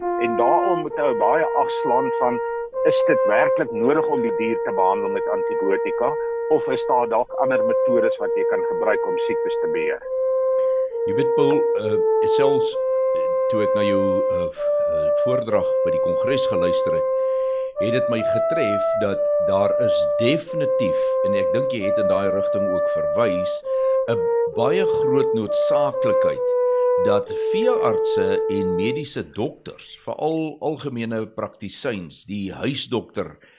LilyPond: \new Staff \with { instrumentName = "horn" } { \time 4/4 \tempo 4 = 66 f'4 ais'2 c''4 | ais'1 | c''4 ais'2 c''4 | ais'4 a'4 c''2 |
d''4 c''2~ c''8 d''8 | e''4 d''4. c''4. | d''2 c''8 ais'8 a'4 | d''8 c''8 b'4 a'2 | }